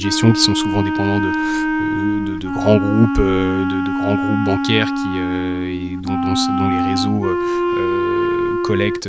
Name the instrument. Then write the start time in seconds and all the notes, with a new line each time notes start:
clarinet
0.00 D#4
2.42 C#4
6.02 C4
7.19 F4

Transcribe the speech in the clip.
gestion qui sont souvent dépendants de, grands groupes, de, grands groupes bancaires qui, dont, dont, les réseaux collectent